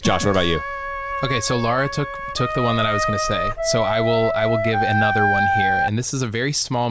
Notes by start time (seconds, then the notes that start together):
0.03 C#5
2.35 D#5
3.56 E5
4.72 G5